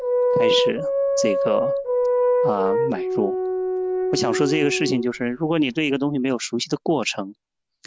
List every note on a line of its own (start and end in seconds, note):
0.00 0.73 B4
0.75 1.84 C#5
1.84 2.56 B4
2.56 2.92 A#4
2.93 5.12 F#4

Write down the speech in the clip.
开始这个啊买入。我想说这个事情就是，如果你对一个东西没有熟悉的过程，